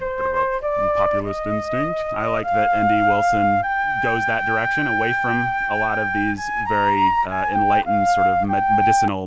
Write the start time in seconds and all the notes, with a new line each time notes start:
0.00 C5
0.61 D5
1.23 D#5
2.43 F5
3.63 G5
6.36 G#5
6.65 A#5
7.29 G#5
7.53 G5
7.85 F5
8.48 G5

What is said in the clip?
bit of a populist instinct. I like that N.D. Wilson goes that direction away from a lot of these very uh, enlightened sort of med- medicinal